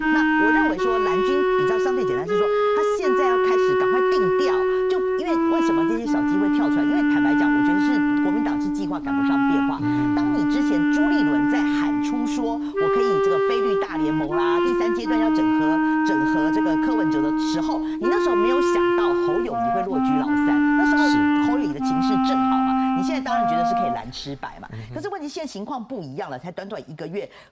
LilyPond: \new Staff \with { instrumentName = "clarinet" } { \time 4/4 \tempo 4 = 80 dis'4 fis'2 gis'4 | fis'2. e'4 | d'1 | cis'4 d'2.~ |
d'4 g'4. dis'8 f'4 | dis'1 | f'2 ais8 c'8 d'4~ | d'4 c'2 ais4 | }